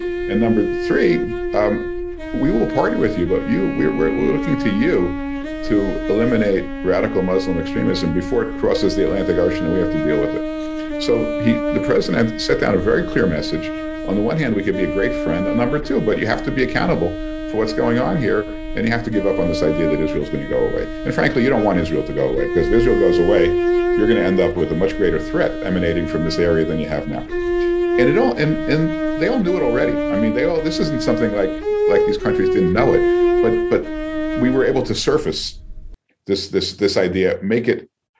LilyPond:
\new Staff \with { instrumentName = "viola" } { \time 4/4 \tempo 4 = 55 f'2 dis'4 cis'4~ | cis'4 dis'4 cis'2 | dis'2 d'4 dis'4~ | dis'4. d'4 dis'4.~ |
dis'4. d'4 dis'4.~ | dis'8 f'2 dis'4.~ | dis'4 f'4 dis'4 d'4 | dis'4 gis'8 fis'8 f'4 dis'4 | }